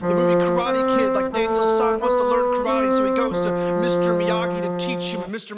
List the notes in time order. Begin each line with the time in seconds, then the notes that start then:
0.01 F3
0.64 C4
1.32 A3
1.99 B3
2.65 C4
3.30 F3